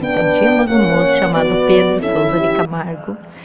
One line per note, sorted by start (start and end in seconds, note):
0.00 0.67 B3
0.00 0.67 D4
0.00 0.68 B4
0.00 0.66 G5
0.66 1.35 A#3
0.66 1.33 C#4
0.66 1.34 C#5
0.66 1.32 F#5
1.32 2.01 B3
1.32 1.98 F#4
1.32 1.99 B4
1.32 1.99 D5
1.98 2.65 C#4
1.98 2.65 E4
1.98 2.33 A4
1.98 2.65 E5
2.36 2.65 G4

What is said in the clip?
Então tínhamos um moço chamado Pedro Souza de Camargo,